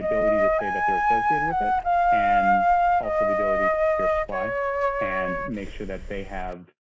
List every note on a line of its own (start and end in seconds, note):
0.00 0.58 D#5
0.58 1.50 G#5
1.50 1.81 F#5
1.83 3.02 F5
3.02 4.25 D#5
4.31 5.53 C#5